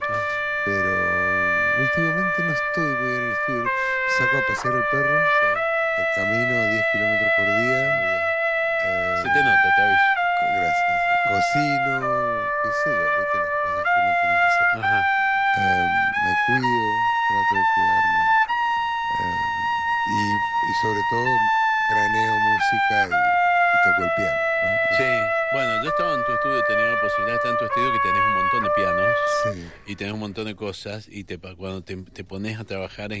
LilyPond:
\new Staff \with { instrumentName = "trumpet" } { \time 4/4 \tempo 4 = 65 d''1 | c''4 d''4 e''2~ | e''2 g''4 f''4~ | f''4 d''2 f''4 |
g''4. gis''8 ais''4 a''4 | ais''2. a''4~ | a''8 g''8 f''4 e''2 | d''2 cis''4 d''4 | }